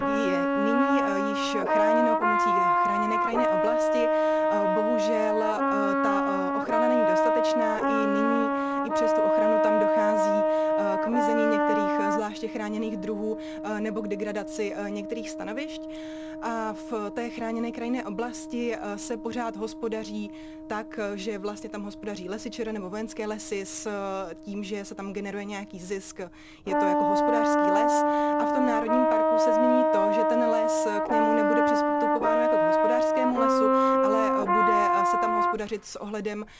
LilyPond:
\new Staff \with { instrumentName = "trombone" } { \time 4/4 \tempo 4 = 54 cis'4. dis'8 f'4 dis'4~ | dis'4 cis'4 dis'4 cis'4 | dis'2 d'4 dis'4~ | dis'1~ |
dis'1~ | dis'1 | d'2 dis'2 | d'4 dis'4 c'4 f'4 | }